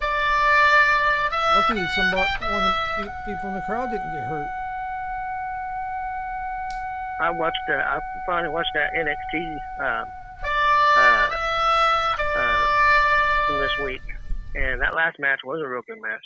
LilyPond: \new Staff \with { instrumentName = "oboe" } { \time 4/4 \tempo 4 = 138 d''2. e''4 | fis''4 g''8 e''4. fis''4~ | fis''1~ | fis''1~ |
fis''1~ | fis''1 | d''2 e''2 | d''1 | }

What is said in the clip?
Lucky somebody one of the pe- people in the crowd didn't get hurt. I watched. Uh, I finally watched that NXT uh, uh, uh, from this week, and that last match was a real good match.